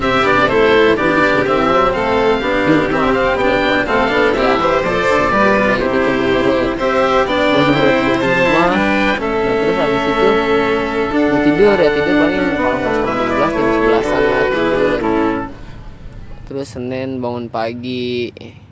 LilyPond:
<<
  \new Staff \with { instrumentName = "oboe" } { \time 4/4 \tempo 4 = 124 e''8 d''8 c''4 d''4 e''4 | f''2 e''8 f''8 g''4 | f''4 e''4 d''2 | c''2 e''4 g''4~ |
g''4 a''4 g''4 e''4~ | e''2. fis''4~ | fis''2. e''8 d''8 | cis''4 b'2 a'4 | }
  \new Staff \with { instrumentName = "violin" } { \time 4/4 g'4 a'4 g'2 | a'4 g'2. | a'4 g'8 c''4. b'4 | g'2 c''4 d''4 |
c''2 b'4 a'4~ | a'1~ | a'2 b'2~ | b'8 a'4. gis'4 e'4 | }
  \new Staff \with { instrumentName = "cello" } { \time 4/4 c'8 d'8 e'4 d'4 c'4~ | c'4 d'4 c'4 d'4 | c'8 d'8 e'8 g'8 a'4 g'8 f'8 | e'2 g'4 d'4 |
e'4 f'8 e'8 d'4 cis'4~ | cis'2. d'4~ | d'2. e'4~ | e'4 fis'4 e'8 d'8 cis'4 | }
  \new Staff \with { instrumentName = "bassoon" } { \time 4/4 c'8 b8 a4 b4 c'4 | a4 b4 c'4 b4 | a8 b8 c'8 e8 f8 d8 g4 | c2 c'4 b4 |
c'4 f4 g4 a4~ | a2. d'4 | d4 d'8 cis'8 b8 a8 gis4 | a4 d4 e4 a,4 | }
>>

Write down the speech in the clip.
Senin itu gue disuruh di rumah nggak boleh ke mana-mana. Ya disuruh di rumah ya udah tuh gue nurut. Gue nurut gue di rumah. Nah terus habis itu gue tidur ya tidur paling kalau nggak setengah 12 jam 11an lah tidur. Terus Senin bangun pagi.